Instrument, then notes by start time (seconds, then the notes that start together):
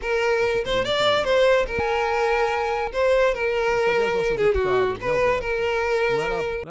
violin
0.01 A#4
0.64 C5
0.84 D5
1.24 C5
1.66 A#4
2.93 C5
3.34 A#4
4.37 G#4
4.54 F#4
5.01 B4
5.40 A#4